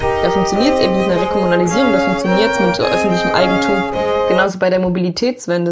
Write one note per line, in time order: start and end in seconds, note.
0.00 0.54 D#4
0.00 1.12 G4
0.00 0.54 A#4
0.00 1.67 D#5
0.56 1.09 C4
0.56 1.68 C5
1.09 1.65 G#3
1.09 2.24 G#4
1.68 2.25 C#4
1.68 2.79 C#5
1.68 2.23 F5
2.23 2.53 C4
2.23 2.78 A#4
2.23 2.79 G5
2.53 2.79 A#3
2.78 3.35 C4
2.78 4.46 G#4
2.78 3.63 D#5
2.78 3.08 G#5
3.10 3.35 G5
3.35 3.93 C#4
3.35 3.91 F5
3.64 3.92 C#5
3.92 4.46 G#3
3.92 4.46 C5
3.92 4.46 D#5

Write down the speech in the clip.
da funktioniert es eben mit einer Rekommunalisierung, da funktioniert es mit so öffentlichem Eigentum. Genauso bei der Mobilitätswende.